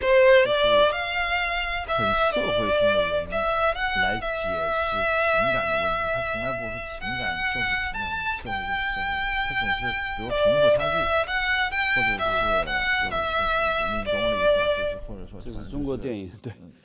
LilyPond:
\new Staff \with { instrumentName = "violin" } { \time 4/4 \tempo 4 = 128 c''4 d''4 f''2 | e''4 d''2 e''4 | fis''4 e''2.~ | e''2. fis''4~ |
fis''4 a''4 g''2~ | g''2 d''4 e''4 | fis''4 g''4 e''4 fis''4 | e''2 d''2 | }